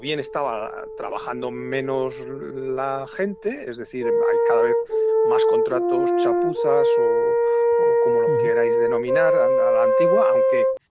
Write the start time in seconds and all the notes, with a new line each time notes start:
0.00 A4
4.00 A#4
4.89 A4
5.70 F4
6.55 A#4
9.07 C5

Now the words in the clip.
bien estaba trabajando menos la gente, es decir, hay cada vez más contratos chapuzas o, como lo uh -huh. queráis denominar a la antigua, aunque